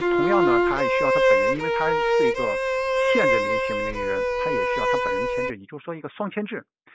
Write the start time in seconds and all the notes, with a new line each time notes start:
0.00 F4
0.76 C5
1.59 A#4
2.34 C5
3.93 B4